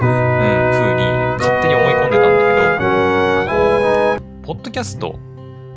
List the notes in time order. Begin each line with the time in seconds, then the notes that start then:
0.00 B2 D#4 F#4 B4
1.38 B3 F#4 B4 D#5
1.75 A#3
2.09 G#3 G#4 F5
2.78 F#3 C#4 A#4 F#5
3.46 G#3 E4 B4 G#5
3.82 D#4